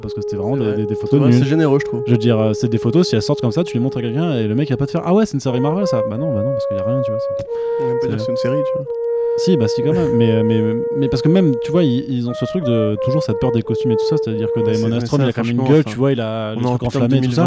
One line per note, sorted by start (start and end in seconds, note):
0.00 5.45 G#4
5.46 5.78 A#4
5.78 6.12 C5
6.15 7.47 C#5
7.47 8.15 A#4
8.17 8.85 C5
8.85 12.26 A#4
12.26 12.60 D#5
12.60 12.95 D5
12.95 13.29 C5
13.29 13.63 A#4
13.65 14.30 A4
14.30 14.98 A#4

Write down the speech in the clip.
parce que c'était vraiment des, vrai. des- des photos c'est généreux, je trouve. je veux dire, c'est des photos, si elles sortent comme ça, tu les montres à quelqu'un et le mec il va pas te faire Ah ouais, c'est une série Marvel ça Bah non, bah non, parce qu'il y a rien, tu vois. On C'est- dire que c'est une série, tu vois. Si, bah si, quand même. mais, euh, mais, mais parce que même, tu vois, ils, ils ont ce truc de toujours cette peur des costumes et tout ça, c'est-à-dire que mais Astron, il a quand même une gueule, enfin, tu vois, il a le truc enflammé et tout ça.